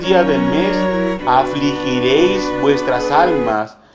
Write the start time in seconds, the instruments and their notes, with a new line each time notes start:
0.00 cello F#3, viola C#4, violin A#4 C#5
0.58 viola D4
0.91 viola E4
1.18 cello B2, viola D4, violin F#4 B4
2.37 cello B3
2.95 violin G#4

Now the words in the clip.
días del mes, afligiréis vuestras almas